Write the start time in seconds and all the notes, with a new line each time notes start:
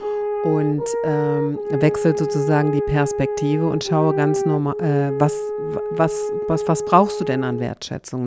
0.00 G#4
0.78 A#4
1.53 G#4
3.84 G4
4.64 G#4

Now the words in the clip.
und ähm, wechselt sozusagen die Perspektive und schaue ganz normal, äh, was, was, was, was brauchst du denn an Wertschätzung?